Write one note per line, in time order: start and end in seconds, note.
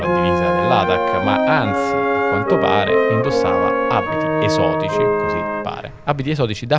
0.00 0.83 F3
0.00 1.23 F4
0.00 0.81 C5
0.00 0.82 G#5
0.82 1.22 A#3
0.82 1.25 C#5
0.82 1.63 G5
1.22 1.62 C4
1.22 1.61 D#4
1.22 1.65 D#5
1.61 2.83 C#4
1.61 2.44 C#4
1.61 2.45 G#4
1.61 2.45 F5
2.44 2.85 G3
2.44 2.85 A#4
2.44 3.23 D#5
2.84 3.26 A3
2.84 3.24 C4
2.84 4.07 C5
3.23 4.05 C#4
3.23 4.85 C#5
3.29 4.07 A#3
4.05 4.88 D#3
4.05 5.67 D#4
4.12 4.90 A#4
4.87 5.72 G#3
4.87 5.71 G#4
4.87 5.68 C5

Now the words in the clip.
la divisa dell'ATAC, ma anzi, a quanto pare, indossava abiti esotici, così pare, abiti esotici da